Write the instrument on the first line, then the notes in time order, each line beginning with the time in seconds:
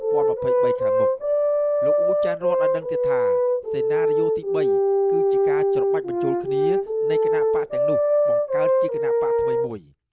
horn
0.00 A4
0.36 B4
0.76 C5
1.20 D5
2.40 C5
2.81 B4
3.63 A4
4.42 G4
6.03 F4
6.43 G4
6.86 A4
7.70 D5
8.48 C5
8.88 A#4